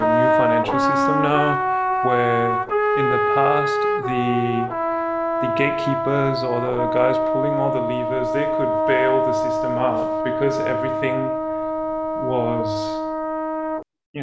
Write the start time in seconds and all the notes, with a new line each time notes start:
0.00 D#4
0.70 C#4
1.33 F#4
2.70 G#4
4.03 F#4
4.69 E4
6.76 D#4